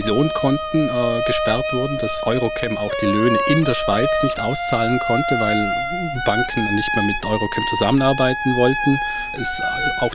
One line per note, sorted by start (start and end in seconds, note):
0.00 2.89 D#5
2.89 3.62 C#5
3.62 4.34 D#5
4.35 6.15 F5
6.15 6.49 F#5
6.49 7.21 G#5
7.22 7.94 A#5
7.97 9.37 G#5
9.37 10.10 F#5